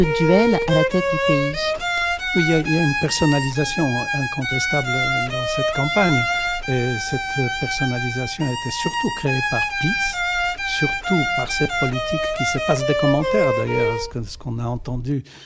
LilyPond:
\new Staff \with { instrumentName = "violin" } { \time 4/4 \tempo 4 = 136 ais'4. c''8 cis''4. dis''8 | f''4 fis''4 gis''4 ais''4 | gis''2 fis''4 f''4 | dis''4 f''2 g''4~ |
g''2. ais''4~ | ais''4 gis''4 g''4 f''4 | g''4 f''4 g''8 f''8 dis''4 | f''8 dis''8 d''4 c''4 ais'4 | }